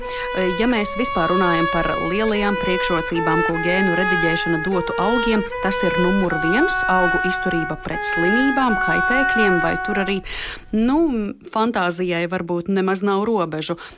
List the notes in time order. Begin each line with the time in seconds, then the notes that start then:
0.00 B4
0.74 C#5
2.33 B4
3.14 A4
3.52 G#4
4.72 A#4
5.50 B4
6.28 F#4
7.91 G#4
8.66 F#4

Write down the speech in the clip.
Eh, ja mēs vispār runājam par lielajām priekšrocībām, ko gēnu rediģēšana dotu augiem, tas ir numur viens- augu izturība pret slimībām, kaitēkļiem, vai tur arī nu, fantāzijai varbūt nemaz nav robežu.